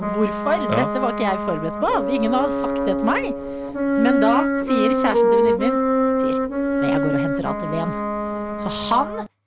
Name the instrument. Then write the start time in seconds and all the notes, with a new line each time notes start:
bassoon
0.00 G#3
1.87 C#3
3.73 C#4
4.66 C4
5.11 A#3
5.57 C4
6.49 C#4
7.44 G#3